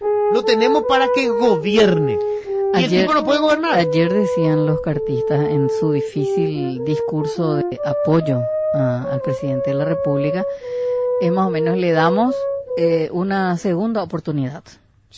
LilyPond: \new Staff \with { instrumentName = "horn" } { \time 4/4 \tempo 4 = 147 gis'4 a'4 b'4 ais'4 | gis'2 g'4 dis'4~ | dis'4 b'2. | a'2. g'4 |
f'8 ais'4 a'8 f'4 d''4 | dis''2 cis''8 c''8 cis''4~ | cis''2 b'2 | ais'4 b'4 cis''4 b'4 | }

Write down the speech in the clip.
Lo tenemos para que gobierne. Y el tipo no puede gobernar. Ayer decían los cartistas en su difícil discurso de apoyo al presidente de la República, es más o menos le damos eh, una segunda oportunidad.